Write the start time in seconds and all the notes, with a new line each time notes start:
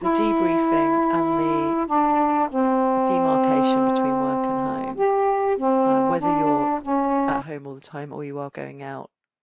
0.01 E4
1.86 D4
2.49 C4
4.95 G4
5.57 C4
6.18 D4
6.81 C#4